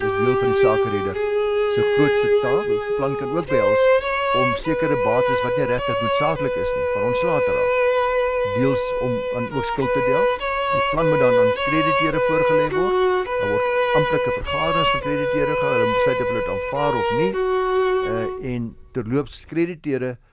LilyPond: \new Staff \with { instrumentName = "violin" } { \time 4/4 \tempo 4 = 104 g'2 gis'2~ | gis'2 c''4 cis''4 | b'2 cis''4 b'4~ | b'1~ |
b'8 ais'8 b'4 cis''4 b'4 | cis''4 b'4 fis'4 b'4~ | b'4 cis''4 b'2~ | b'4 ais'4 fis'2 | }